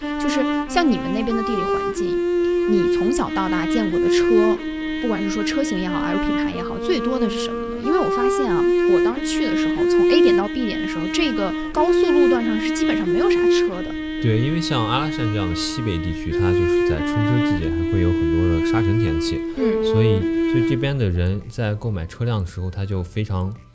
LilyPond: \new Staff \with { instrumentName = "viola" } { \time 4/4 \tempo 4 = 92 d'4 c'4 g'4 f'4~ | f'4 dis'4 f'4 dis'4~ | dis'4 d'4 ais2 | g'4 f'4 dis'4 f'4 |
dis'2 f'4 dis'4 | f'4 dis'2.~ | dis'4 f'4 d'4 e'4~ | e'2 a4 e'4 | }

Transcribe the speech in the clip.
就是像你们那边的地理环境，你从小到大见过的车。不管是说车型也好，还是品牌也好，最多的是什么呢？因为我发现啊，我当时去的时候，从 A 点到 B 点的时候，这个高速路段上是基本上没有啥车的。对，因为像阿拉善这样的西北地区，它就是在春秋季节还会有很多的沙尘天气，嗯所以所以这边的人在购买车辆的时候，他就非常